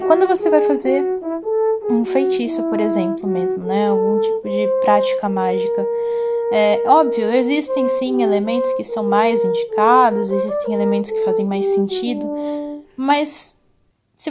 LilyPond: \new Staff \with { instrumentName = "horn" } { \time 4/4 \tempo 4 = 149 fis'4 gis'4 fis'4 e'8 a'8~ | a'8 gis'8 fis'4 e'2 | fis'4 a'2 c''4~ | c''4 ais'2.~ |
ais'2. c''4 | g'4 c''4 ais'2 | a'4 ais'8 c''8 d''8 ais'4 a'8~ | a'8 g'4 fis'8 d'2 | }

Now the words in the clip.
quando você vai fazer um feitiço, por exemplo, mesmo, né? Algum tipo de prática mágica. É óbvio, existem sim elementos que são mais indicados, existem elementos que fazem mais sentido, mas se